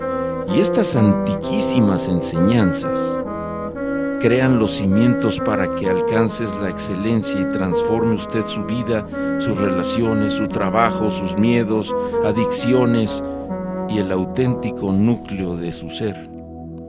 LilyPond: \new Staff \with { instrumentName = "bassoon" } { \time 4/4 \tempo 4 = 129 c'4 f4 g4 c4~ | c4 c'8 cis'8 c'4 gis4 | cis'4. cis4 cis'4 c'8~ | c'8 ais4 gis2 cis'8~ |
cis'8 ais4 gis2 cis'8~ | cis'8 c'4 cis'4 fis4.~ | fis4. b8 ais8 b8 cis'4 | cis4 fis2 b,4 | }